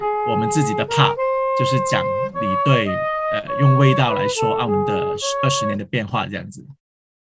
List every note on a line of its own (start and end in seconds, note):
0.00 0.86 G#4
0.87 1.16 A#4
1.16 2.31 C5
2.32 2.85 C#5
2.85 3.42 D#5
3.45 4.03 C#5
4.07 4.34 B4
4.34 4.63 A4
4.63 5.18 G#4
5.18 5.76 C#5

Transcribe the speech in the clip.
我们自己的 part，就是讲你对呃用味道来说澳门的二十年的变化这样子。